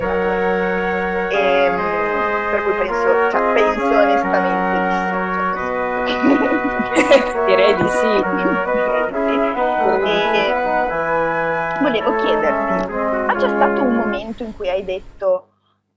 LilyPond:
<<
  \new Staff \with { instrumentName = "flute" } { \time 4/4 \tempo 4 = 135 fis''2. f''4 | dis''2~ dis''8 cis''4 dis''8~ | dis''8 f''4 fis''2 cis''8~ | cis''8 dis''2.~ dis''8~ |
dis''8 e''4 dis''4 cis''4 dis''8~ | dis''8 e''4 fis''4 gis''4 fis''8~ | fis''8 gis''2~ gis''8 cis''4 | e''4 dis''4 cis''2 | }
  \new Staff \with { instrumentName = "trumpet" } { \time 4/4 cis''1 | c''2~ c''8 ais'4 gis'8~ | gis'4. ais'2~ ais'8~ | ais'8 b'2.~ b'8~ |
b'8 cis''4 b'4 ais'4 b'8 | ais'8 gis'4 b'2~ b'8~ | b'2. a'4~ | a'4 gis'8 fis'8 f'2 | }
  \new Staff \with { instrumentName = "trombone" } { \time 4/4 ais'2. gis'4~ | gis'2~ gis'8 f'8 fis'8 f'8 | dis'8 cis'2. fis'8~ | fis'1~ |
fis'1~ | fis'8 e'4 dis'4 e'4. | dis'8 e'2. dis'8 | cis'4 c'4 gis2 | }
  \new Staff \with { instrumentName = "bassoon" } { \time 4/4 fis2. cis4 | gis2~ gis8 ais4 c'8~ | c'8 cis'4 fis2~ fis8~ | fis8 b,2. b8~ |
b8 ais4 b4 fis4 b8~ | b8 cis'4 b8 a8 gis8 a8 b8~ | b8 e2~ e8 a4 | gis8 fis8 gis4 cis2 | }
>>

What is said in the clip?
ai lavori. E, ehm, per cui penso, cioè, penso onestamente di sì. Cioè, penso che... Direi di sì. Direi di sì. Direi e, di sì. Ehm, volevo chiederti, ma c'è stato un momento in cui hai detto